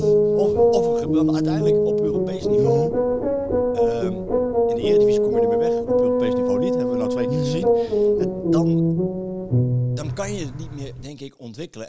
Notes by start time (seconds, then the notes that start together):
0.00 G#3
0.55 A#3
1.05 D#3
1.59 G#3
2.13 F#3
2.43 G#3
2.63 A#3
2.93 B3
3.22 C#4
3.50 B3
3.75 A#3
4.00 F#3
4.30 B3
4.53 A#3
4.82 G#3
5.32 A#3
5.87 B3
7.62 A#3
7.89 G#3
8.19 F#3
8.43 E3
8.96 F#3
9.50 B2